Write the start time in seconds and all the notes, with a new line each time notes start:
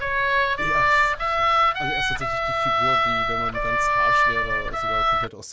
0.00 C#5
0.57 D5
1.18 E5
1.74 F#5
2.20 E5
3.53 D5
4.72 E5